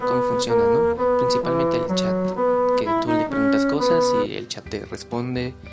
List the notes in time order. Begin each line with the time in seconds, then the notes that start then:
0.00 B3
0.48 A#3
0.96 B3
1.42 E3
1.88 F#3
2.35 B3
2.85 E4
3.06 D#4
3.29 C#4
3.78 B3